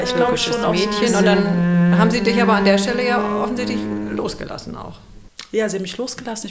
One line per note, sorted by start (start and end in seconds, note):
0.00 0.36 B3
0.36 0.72 A#3
0.73 1.07 G#3
1.07 1.43 F#3
1.43 2.14 F3
2.15 2.86 G3
2.88 3.54 G#3
3.54 4.26 G#2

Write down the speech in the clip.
Ich glaube schon auch Mädchen. So und dann haben sie dich aber an der Stelle ja offensichtlich losgelassen auch. Ja, sie haben mich losgelassen.